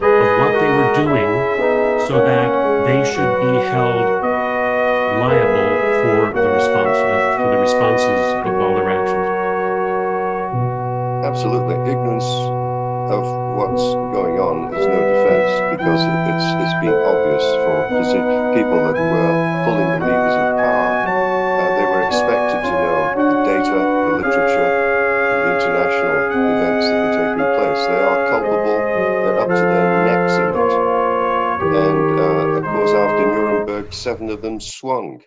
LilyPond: <<
  \new Staff \with { instrumentName = "trumpet" } { \time 4/4 \tempo 4 = 57 dis''4 e''4 fis''2 | dis''4 e''4 fis''8 e''8 dis''4 | cis''2 dis''2~ | dis''2 e''4 g''4 |
fis''2 gis''4 fis''8 gis''8 | a''4 gis''4 fis''4 f''4~ | f''4 fis''4 f''4 dis''4 | f''4 cis''2 c''4 | }
  \new Staff \with { instrumentName = "horn" } { \time 4/4 b'8 ais'8 gis'4 cis''4 b'8 ais'8 | b'2 cis''4 b'4 | ais'2 b'2~ | b'1 |
c''4 b'4. cis''8 dis''4 | cis''4 d''8 cis''4 b'8 cis''4~ | cis''4 dis''4 cis''4 c''4~ | c''2 ais'4 gis'4 | }
  \new Staff \with { instrumentName = "trombone" } { \time 4/4 gis'8 fis'8 e'8 dis'8 cis'4 fis'4~ | fis'4 gis'4 fis'2~ | fis'1~ | fis'2 b4 e'4~ |
e'4 dis'4 e'4 fis'4~ | fis'4. f'8 fis'4 gis'4~ | gis'1 | a'4 f'4 g'4 dis'4 | }
  \new Staff \with { instrumentName = "tuba" } { \time 4/4 gis4 cis'8 b8 ais8 gis8 fis4 | b4 ais8 gis8 ais4 b4 | fis2 b,2~ | b,4 b4 g8 fis8 e4 |
a4 b4 e4 b4 | fis4 b8 cis'8 d'4 cis'4~ | cis'4 c'4 cis'4 gis8 fis8 | f4 ais4 dis4 gis4 | }
>>